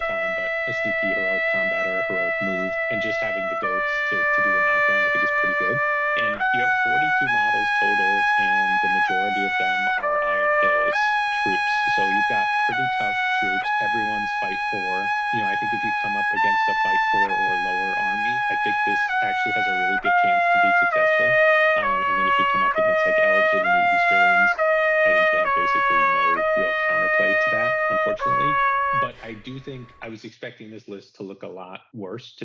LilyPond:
\new Staff \with { instrumentName = "trumpet" } { \time 4/4 \tempo 4 = 66 e''1 | d''2. fis''4 | gis''2 fis''4 d''4 | gis''2 fis''4 gis''4~ |
gis''2 a''4 gis''4~ | gis''4 fis''4 f''4 dis''4 | cis''4 dis''4 f''4 dis''4 | cis''4 dis''2 cis''4 | }